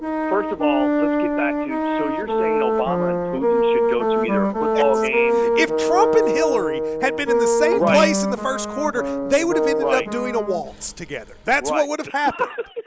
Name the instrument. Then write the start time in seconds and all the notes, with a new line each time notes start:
bassoon
0.00 D#4
0.58 D4
1.68 D#4
2.26 A3
2.85 F3
3.40 A#3
3.98 A3
4.27 G3
4.53 A3
5.11 A#3
5.66 D#3
7.25 A#3
7.80 G3
8.35 G#3
8.93 C#3
9.48 D#3
10.04 G#3